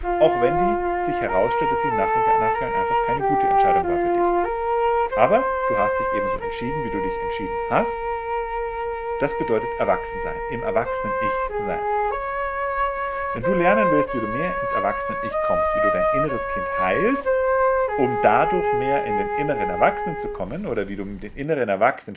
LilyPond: \new Staff \with { instrumentName = "flute" } { \time 4/4 \tempo 4 = 94 f'2 ais'4 a'4 | ais'4 g'4 f'4 ais'4 | c''2 ais'2~ | ais'1~ |
ais'4 c''4 gis'4 cis''4~ | cis''4 c''4 cis''2 | dis''4. cis''4. c''4 | gis'1 | }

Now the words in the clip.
auch wenn die sich herausstellt, dass sie im Nachgang einfach keine gute Entscheidung war für dich. Aber du hast dich ebenso entschieden, wie du dich entschieden hast. Das bedeutet Erwachsensein, im Erwachsenen-Ich sein. Wenn du lernen willst, wie du mehr ins Erwachsenen-Ich kommst, wie du dein inneres Kind heilst, um dadurch mehr in den inneren Erwachsenen zu kommen oder wie du den inneren Erwachsenen